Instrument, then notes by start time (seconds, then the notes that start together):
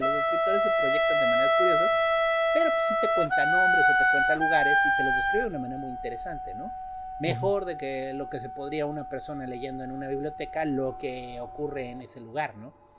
clarinet
0.00 E5
3.28 F#5
4.38 G5
5.46 F#5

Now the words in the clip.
los escritores se proyectan de maneras curiosas, pero pues, sí te cuenta nombres o te cuenta lugares y te los describe de una manera muy interesante, ¿no? Mejor de que lo que se podría una persona leyendo en una biblioteca, lo que ocurre en ese lugar, ¿no?